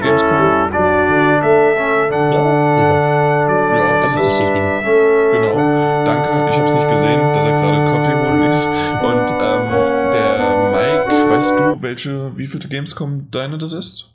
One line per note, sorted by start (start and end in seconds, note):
0.00 0.37 A3
0.00 0.70 C#4
0.00 0.69 E4
0.00 0.70 A4
0.37 0.72 G3
0.71 1.08 F#3
0.71 1.75 D4
0.71 1.40 F#4
0.71 1.41 D5
1.08 1.42 D3
1.41 2.11 A3
1.41 4.16 A4
1.41 2.11 E5
1.76 2.08 C#4
2.08 3.47 D3
2.08 4.83 D4
2.08 3.47 F#5
3.47 4.16 F#3
3.47 4.16 D5
4.16 4.85 G3
4.16 4.84 B4
4.16 5.54 E5
4.83 5.53 A3
4.83 5.52 C#4
4.83 8.98 A4
5.52 8.29 D3
5.52 9.66 D4
5.52 11.74 F#5
8.29 8.98 D4
9.00 9.69 B3
9.00 9.69 B4
9.69 10.37 A#3
9.69 10.37 C#4
9.69 10.38 C#5
10.37 10.70 B3
10.37 10.72 D4
10.37 11.08 B4
10.70 11.04 C#4
10.70 11.06 E4
11.06 11.74 D4
11.06 11.74 F#4
11.06 11.42 A4
11.42 11.74 B4